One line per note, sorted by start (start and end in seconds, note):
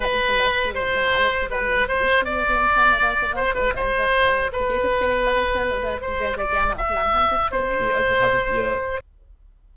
0.00 0.74 B4
0.74 1.49 C5
1.50 1.88 B4
1.88 2.24 C5
2.24 3.35 D5
3.35 3.54 C5
3.54 3.73 B4
3.76 4.51 C5
4.52 6.01 B4
6.01 6.37 C5
6.37 6.75 D5
6.77 7.51 E5
7.51 9.01 C5